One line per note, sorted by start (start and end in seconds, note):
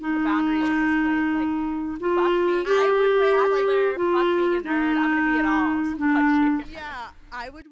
0.00 1.98 D#4
2.00 2.65 F4
2.65 3.95 G4
3.95 4.61 F4
4.64 5.96 D#4
5.96 6.62 D4